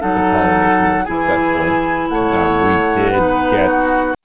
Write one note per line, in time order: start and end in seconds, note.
0.00 1.06 F#3
0.00 1.03 D#4
0.00 1.04 A4
0.00 1.04 F#5
1.04 2.09 E3
1.04 3.13 E4
1.04 2.07 G#4
1.04 2.08 G#5
2.09 3.11 A3
2.09 3.12 C#5
2.09 4.15 F#5
3.11 4.15 B3
3.11 4.15 D#4
3.11 3.63 B4
3.65 4.15 F#4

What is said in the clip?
the pollination was successful. Yeah. Um, we did get